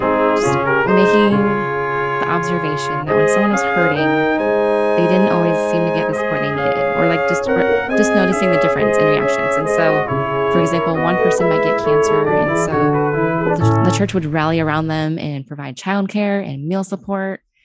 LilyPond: <<
  \new Staff \with { instrumentName = "trumpet" } { \time 4/4 \tempo 4 = 137 gis'4. ais'8 c''4 cis''4~ | cis''2. dis''4 | f''4 g''4 gis''2~ | gis''2 dis''4 f''4~ |
f''4 fis''4 gis''4 e''4 | dis''4 e''4 dis''4 cis''4~ | cis''4 dis''4 e''4 cis''4 | d''4 cis''8 b'4. a'4 | }
  \new Staff \with { instrumentName = "horn" } { \time 4/4 dis'4 f'8 g'8 gis'2~ | gis'2. c''4 | cis''8 c''8 ais'4 c''2~ | c''2. cis''4~ |
cis''2 dis''4 cis''4 | c''4 cis''4 c''4 gis'4~ | gis'8 ais'8 b'2 a'4~ | a'8 gis'8 a'4. gis'8 e'4 | }
  \new Staff \with { instrumentName = "trombone" } { \time 4/4 c'4 cis'4 dis'4 f'4~ | f'2. gis'4~ | gis'4 dis'2.~ | dis'2 gis'2~ |
gis'4 ais'4 gis'2~ | gis'2~ gis'8 fis'8 e'4~ | e'4 fis'4 e'2 | d'8 e'8 fis'4 e'8. d'16 cis'4 | }
  \new Staff \with { instrumentName = "tuba" } { \time 4/4 gis4 cis4 gis4 cis4~ | cis2. gis4 | cis'4 dis'4 gis2~ | gis2. cis'4~ |
cis'4 c'8 ais8 c'4 cis'4 | gis4 cis'4 gis4 cis4 | cis'4 b8 a8 gis4 a8 gis8 | fis8 e8 d4 e4 a,4 | }
>>